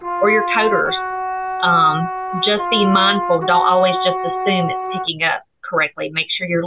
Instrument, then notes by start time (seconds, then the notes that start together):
trombone
0.00 F4
0.86 F#4
2.56 F4
3.40 F#4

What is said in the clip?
or your coders um, just be mindful don't always just assume it's picking up correctly make sure you're